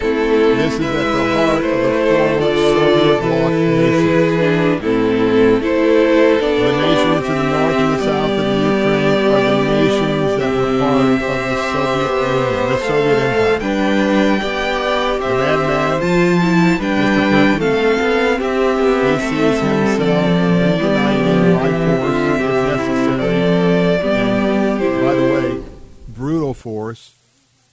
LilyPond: <<
  \new Staff \with { instrumentName = "violin" } { \time 4/4 \tempo 4 = 75 a'4 e''4 c''4 d''4 | b'2 a'4 c''4 | d''4 e''4 d''2~ | d''4 e''2. |
f''4 g''2 e''4 | a''4 g''4 f''4 e''4~ | e''4 d''2 e''4~ | e''4 d''2 c''4 | }
  \new Staff \with { instrumentName = "violin" } { \time 4/4 e'4 b'4. a'4.~ | a'4 gis'4 e'4 a'4~ | a'8 g'2.~ g'8~ | g'2 c''2~ |
c''4 b'4 d''4 c''4~ | c''4 b'4 a'4 g'4 | a'2 g'4. f'8 | g'8 e'8 a'4 g'2 | }
  \new Staff \with { instrumentName = "viola" } { \time 4/4 c'4 e'2 f'4 | e'4. d'8 c'4 e'4 | d'4 c'4 b2~ | b4 c'4 g'2 |
a'4 d'4 g'2 | f'8 e'8 d'4 c'2~ | c'2 b4 c'4~ | c'2 b4 e'4 | }
  \new Staff \with { instrumentName = "cello" } { \time 4/4 a4 gis4 a4 d4 | e2 a,4 a4 | b4 c'4 g2~ | g4 c4 c'4 b4 |
a4 g4 b4 c'4 | f4 g4 a8 b8 c'8 b8 | a8 g8 f4 g8 f8 e8 d8 | c4 f4 g4 c4 | }
>>